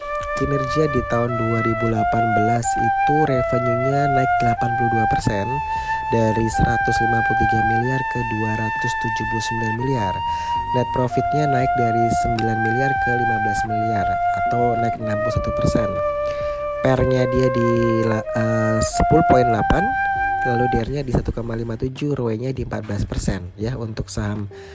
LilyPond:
\new Staff \with { instrumentName = "flute" } { \time 4/4 \tempo 4 = 92 d''2 e''4 f''4 | g''4 e''4 f''4 g''4 | a''2 g''2 | a''2. ais''4~ |
ais''4 f''2 g''4~ | g''4 f''2 dis''8 d''8~ | d''2 c''2 | dis''4 f''4 g''2 | }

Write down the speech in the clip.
kinerja di tahun 2018 itu revenue-nya naik 82% dari 153 miliar ke 279 miliar. Net profitnya naik dari 9 miliar ke 15 miliar atau naik 61%. Pernya dia di uh, 10.8 lalu DR-nya di 1,57, ROE-nya di 14% ya untuk saham